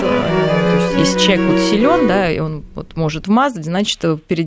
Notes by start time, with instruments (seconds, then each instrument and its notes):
0.00 cello G#3, viola B3, violin B4 D5
0.26 cello F#3, viola F#4, violin A#4
0.46 cello F3, viola G#4, violin B4
0.90 cello F#3, viola C#4, violin C#5
1.13 viola D#4, violin B4
1.34 viola E4, violin A#4 C#5
1.78 cello B2, viola D#4, violin F#4 B4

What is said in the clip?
Э, то есть если человек вот силен, да, и он вот может вмазать, значит, перед